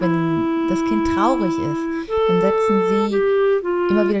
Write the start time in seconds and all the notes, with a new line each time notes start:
0.00 E4
2.07 A4
3.09 G4
3.61 F4